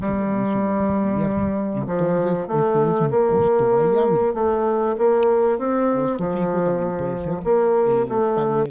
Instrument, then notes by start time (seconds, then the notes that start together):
bassoon
0.01 G3
1.87 F3
2.47 A3
3.10 A#3
4.34 A3
4.98 A#3
5.58 C4
6.18 F3
7.44 A#3
8.08 A3